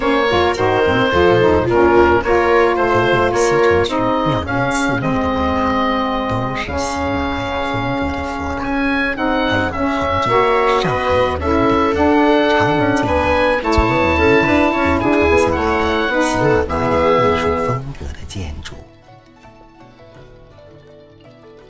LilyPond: <<
  \new Staff \with { instrumentName = "oboe" } { \time 4/4 \tempo 4 = 108 cis''4 c''2 ais'4 | cis''4 c''4 cis''4 dis''4 | f''4 dis''2. | f''2.~ f''8 gis''8~ |
gis''8 fis''4 e''2 dis''8~ | dis''8 e''4 fis''2 gis''8~ | gis''8 a''2~ a''8 gis''4 | fis''2 e''2 | }
  \new Staff \with { instrumentName = "viola" } { \time 4/4 c''8 ais'4. a'4 f'4 | ais'4 c''4 ais'4 gis'4~ | gis'1~ | gis'1~ |
gis'2~ gis'8 cis''4 b'8~ | b'8 a'2. b'8~ | b'8 cis''4 a'8 b'8 cis''8 gis'4 | cis''4 b'8 a'8 gis'2 | }
  \new Staff \with { instrumentName = "saxophone" } { \time 4/4 cis'8 f'8 fis'8 c'8 f'8 dis'8 cis'4 | f'2. dis'4 | cis'4 c'2. | cis'1~ |
cis'8 dis'4 cis'4 fis'4.~ | fis'8 e'4 d'2~ d'8~ | d'8 e'2.~ e'8~ | e'4 dis'4 b2 | }
  \new Staff \with { instrumentName = "bassoon" } { \time 4/4 ais4 dis4 f4 ais,4 | ais4 a4 ais4 c'4 | cis'4 gis2. | cis2.~ cis8 cis'8~ |
cis'8 c'4 cis'4 ais4 b8~ | b8 cis'4 d'4. cis'8 b8~ | b8 a8 b8 cis'8 d'8 cis'8 d'8 b8 | a4 b4 e2 | }
>>